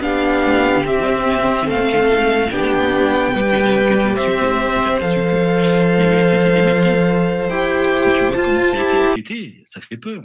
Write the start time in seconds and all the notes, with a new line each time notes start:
0.00 B3 D4 G4 F5
0.83 C4 E5
1.65 A3 A4 F5
2.50 B3 D4 G4 G5
3.32 G3 G4 B4
4.15 C4 C5 E5
5.01 F3 A4 F5
7.49 E4 G4 G5
8.32 F4 A5
8.76 E4 G4